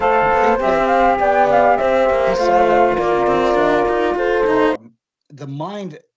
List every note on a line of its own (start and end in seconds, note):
0.00 0.29 A3
0.00 0.57 A4
0.00 1.18 C5
0.00 0.58 F5
0.33 0.60 B3
0.57 1.19 C4
0.57 2.35 G4
0.57 0.87 E5
0.87 1.16 F5
1.19 1.78 B3
1.19 1.78 D5
1.19 1.49 G5
1.50 1.76 F5
1.76 2.09 C4
1.76 2.96 C5
1.76 2.35 E5
2.09 2.37 A#3
2.37 2.97 A3
2.37 4.44 F4
2.37 2.97 F5
2.96 3.26 A#3
2.96 4.15 A#4
2.96 4.16 D5
3.26 3.54 C4
3.54 3.84 D4
3.88 4.14 D#4
4.14 4.44 F4
4.14 4.75 A4
4.14 4.75 C5
4.45 4.75 D#4